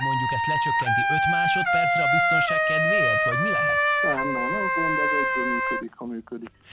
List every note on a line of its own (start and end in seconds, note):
0.00 0.83 A#5
0.85 1.66 G5
1.66 2.47 F5
2.47 3.31 D#5
3.31 4.14 D5
4.16 5.83 C5